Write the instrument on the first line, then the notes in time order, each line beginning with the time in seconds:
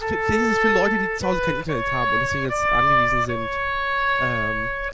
oboe
0.00 A4
1.21 B4
1.67 C#5
2.48 D5
3.28 C#5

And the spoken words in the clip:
Vielleicht ist es für Leute, die zu Hause kein Internet haben und deswegen jetzt angewiesen sind. Ähm,